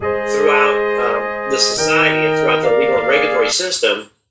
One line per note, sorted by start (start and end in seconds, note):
0.00 1.76 G#3
0.00 1.77 G#4
0.00 1.78 C5
0.00 1.77 D#5
1.76 2.64 D#3
1.76 3.08 A#4
1.76 2.65 D#5
1.76 2.62 G5
2.62 3.52 A#3
2.62 3.52 D5
2.62 3.51 F5
3.08 3.52 G#4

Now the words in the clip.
throughout um, the society and throughout the legal and regulatory system